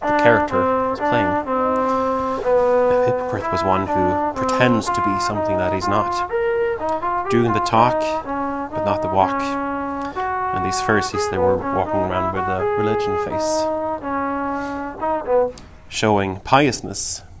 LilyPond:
\new Staff \with { instrumentName = "trombone" } { \time 4/4 \tempo 4 = 124 d'4 c'4 d'4 c'4~ | c'4 b2 e'4 | d'4 c'4 f'4 dis'4 | f'4 ais'4 dis'8 f'8 g'8 f'8 |
dis'4 cis'4 dis'4 cis'4~ | cis'4 fis'2 gis'8 b8 | cis'8 dis'8 e'8 fis'8 gis'4. dis'8~ | dis'4 cis'2 dis'8 b8 | }